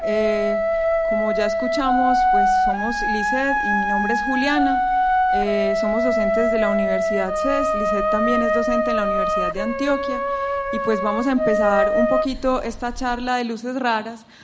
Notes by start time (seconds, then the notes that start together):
0.00 E5
1.82 F#5
2.72 G#5
4.53 F#5
5.45 E5
7.26 D#5
9.55 C#5
11.36 D#5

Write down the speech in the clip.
Eh, como ya escuchamos, pues somos Lisset y mi nombre es Juliana. Eh, somos docentes de la Universidad CES, Lisset también es docente en la Universidad de Antioquia y pues vamos a empezar un poquito esta charla de luces raras